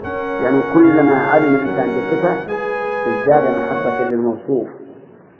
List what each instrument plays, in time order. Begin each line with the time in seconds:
0.00 trombone C#4, tuba C#4, horn A#4, trumpet F#5
0.82 tuba C#3, horn G#4, trumpet F5
1.64 tuba F#3, horn A#4, trumpet F#5
2.45 tuba G#3, trombone G#4, horn B4, trumpet G#5
3.27 tuba A#3, trombone C#4, horn C#5, trumpet F#5
3.73 trombone F#4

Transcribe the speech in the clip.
يعني كلما علم الإنسان بصفة ازداد محبة للموصوف.